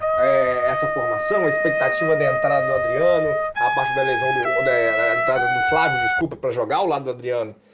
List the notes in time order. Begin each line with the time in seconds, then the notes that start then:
0.00 D#5
3.55 G#5
4.44 E5
5.34 F#5